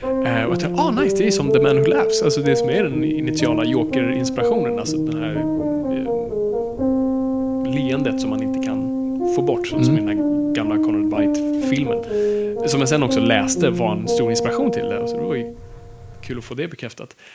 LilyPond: \new Staff \with { instrumentName = "tuba" } { \time 4/4 \tempo 4 = 124 c'4 f4 g4 a4~ | a4 ais4 dis4 dis'4 | c'4 ais4 dis4 dis'8 d'8 | c'8 ais8 gis8 ais8 c'2~ |
c'2. f'4 | dis'4 d'4 dis'4 d'4 | c'8 ais8 gis4 ais4 c'4 | f4 ais2. | }